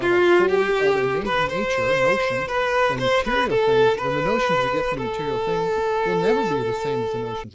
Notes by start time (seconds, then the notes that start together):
0.01 F4
0.48 G4
1.25 B4
1.49 C5
2.47 B4
2.99 C5
3.24 B4
3.49 A4
3.97 B4
4.97 A4